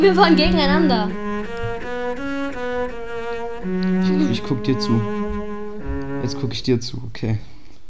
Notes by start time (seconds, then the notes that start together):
0.00 F#3
1.11 G#3
1.45 A#3
1.83 B3
2.17 C#4
2.53 B3
2.89 A#3
3.63 F#3
4.35 G#3
5.79 C#3